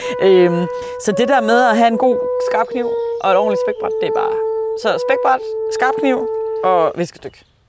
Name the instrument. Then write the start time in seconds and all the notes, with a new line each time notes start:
horn
0.00 B4
1.07 C#5
1.89 B4
2.68 A#4
3.24 B4
3.75 A4
4.82 B4
5.36 A4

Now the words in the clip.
Øhm, så det der med at have en god skarp kniv og et ordentligt spækbræt, det er bare... Så spækbræt, skarp kniv og viskestykke.